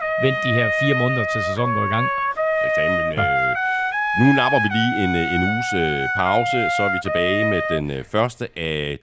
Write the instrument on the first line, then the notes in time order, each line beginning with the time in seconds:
trumpet
0.00 D#5
1.56 C#5
2.36 D#5
3.17 F5
3.55 F#5
3.91 G#5
4.70 F#5
6.25 F5
7.05 D#5